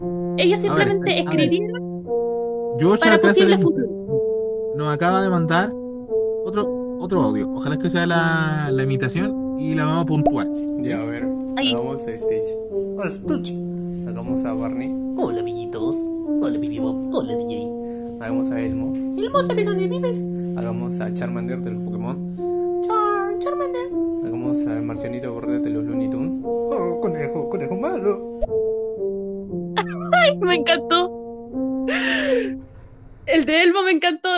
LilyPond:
\new Staff \with { instrumentName = "tuba" } { \time 4/4 \tempo 4 = 59 f2 ais4 a8 g8 | a4 b4 a8 b8 c'4 | f8 g8 c'4 d'4 c'8 ais8 | a8 g8 f4 c'4 f'8 e'8 |
d'8 c'8 ais4 c'4 f4~ | f2 f'4. e'8 | d'8 cis'8 d'8 c'8 ais2 | a8 g8 f4 ais4 c'4 | }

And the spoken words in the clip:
ellos simplemente ver, escribieron Joshua para posible futuro. nos acaba de mandar otro, otro audio. Ojalá que sea la, la imitación y la vamos a puntuar. Ya, a ver, Ahí. hagamos a Stitch. Hola, Stitch. Hagamos a Barney. Hola, amiguitos. Hola, Bibi Bob. Hola, DJ. Hagamos a Elmo. Elmo, ¿sabe dónde vives? Hagamos a Charmander de los Pokémon. Char, Charmander. Hagamos al Marcianito Gordet de los Looney Tunes. Oh, conejo, conejo malo. Me encantó. El de Elmo me encantó.